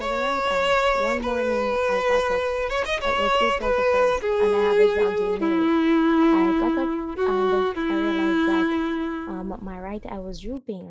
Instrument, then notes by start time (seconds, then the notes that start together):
violin
0.00 C#5
1.22 B4
2.69 C#5
2.85 D#5
3.00 C#5
3.61 B4
4.21 G#4
5.40 E4
7.16 F#4
7.75 E4